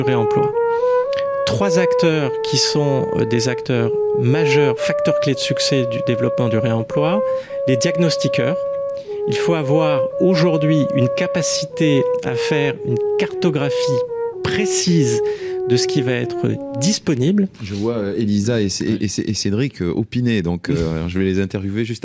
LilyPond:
\new Staff \with { instrumentName = "horn" } { \time 4/4 \tempo 4 = 113 gis'4 ais'8 b'8 cis''4 b'4 | a'2. gis'4 | a'4 d''4 cis''2~ | cis''4 c''4 cis''2~ |
cis''4 gis'4 c''4 cis''4~ | cis''2 b'4 ais'4 | gis'4 fis'8 b'4 ais'8 fis'4 | gis'4 fis'4. f'8 cis'4 | }